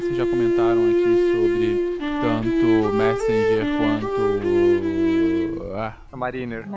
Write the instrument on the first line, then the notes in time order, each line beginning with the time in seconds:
viola
0.00 F4
1.99 D4
2.44 E4
2.82 G4
3.20 A4
3.60 D4
4.01 G4
4.42 F4
4.81 E4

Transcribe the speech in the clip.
Vocês já comentaram aqui sobre tanto Messenger quanto. Ah, A Mariner.